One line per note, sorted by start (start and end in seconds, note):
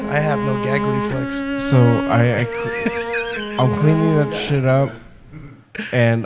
0.00 1.11 G#3
1.12 2.23 C#4
2.24 3.35 A#3
3.35 4.46 G#3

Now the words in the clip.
I have no gag reflex. So I, I cl- I'm cleaning that shit up, and